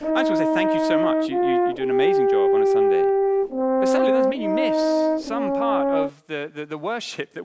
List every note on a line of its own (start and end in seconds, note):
0.01 1.30 D#4
1.30 1.74 F4
1.78 3.50 G4
3.50 4.34 C4
4.34 5.21 D#4
5.25 6.09 C#4